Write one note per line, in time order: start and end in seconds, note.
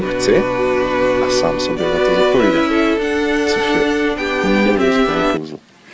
0.00 1.79 B2
0.00 1.80 D4
0.00 1.79 F#4
0.00 1.76 B4
1.76 2.38 B3
1.76 2.39 F#4
1.76 2.68 B4
1.76 2.36 D5
2.38 2.97 C#4
2.38 2.99 E4
2.38 2.98 E5
2.68 4.17 A4
2.97 4.16 D4
2.97 4.75 D4
2.97 4.17 F#5
4.16 4.75 B3
4.16 5.37 G4
4.16 4.76 G5
4.75 5.05 C4
4.75 5.06 C4
4.75 5.37 E5
5.06 5.35 B3
5.06 5.37 D4